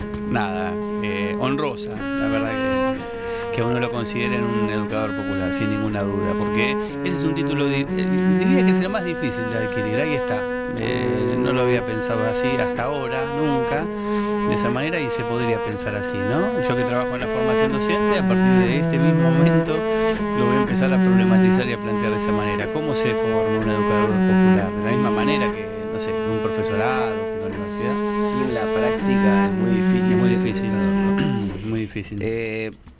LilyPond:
\new Staff \with { instrumentName = "cello" } { \time 4/4 \tempo 4 = 61 gis2 cis'8 c'8 ais4 | gis4 cis'4 gis4 cis4 | fis4 b2 b,4 | b4 ais4 gis4 ais4 |
b4. a8 gis8 fis8 e4 | a8 gis8 fis4 gis4 a4 | gis8 fis8 gis4 a2 | gis4 a8 g8 fis4 g4 | }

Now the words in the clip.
nada, eh, honrosa, la verdad que, que uno lo considere en un educador popular, sin ninguna duda, porque ese es un título, eh, diría que es el más difícil de adquirir, ahí está. Eh, no lo había pensado así hasta ahora, nunca. De esa manera y se podría pensar así, ¿no? Yo que trabajo en la formación docente, a partir de este mismo momento lo voy a empezar a problematizar y a plantear de esa manera. ¿Cómo se forma un educador popular? De la misma Y- manera que, no sé, un profesorado, que la universidad. Sin la práctica es muy difícil Es muy ser difícil. educador, ¿no? Muy difícil. Eh,